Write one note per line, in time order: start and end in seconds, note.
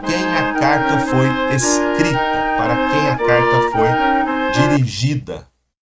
0.00 0.54 G#3
0.00 1.57 D#4
0.00 0.54 C5
0.00 0.54 G#5
0.54 0.79 D#4
0.54 1.06 A#4
0.54 1.04 G5
0.79 1.06 C#4
1.04 1.59 C4
1.04 1.59 C5
1.04 2.10 G#5
1.57 2.14 D4
1.57 2.10 F4
1.57 2.63 A#4
2.11 3.17 D#4
2.11 2.64 D#4
2.11 2.66 G5
2.63 3.17 C4
2.63 3.17 C5
2.63 3.19 G#5
3.17 3.71 A#3
3.17 3.72 F4
3.17 3.70 D5
3.17 3.73 A#5
3.71 4.51 D#4
3.71 3.97 D#4
3.71 4.24 A#4
3.71 4.25 G5
3.97 4.24 C#4
4.24 4.51 C4
4.24 4.77 C5
4.24 4.77 G#5
4.53 4.77 D4
4.53 4.77 F4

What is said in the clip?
quem a carta foi escrita, para quem a carta foi dirigida.